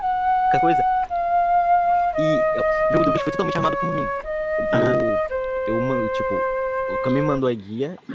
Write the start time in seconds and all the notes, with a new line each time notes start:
0.00 F#5
1.09 F5
2.13 D#5
3.17 C#5
4.23 D#5
5.29 C5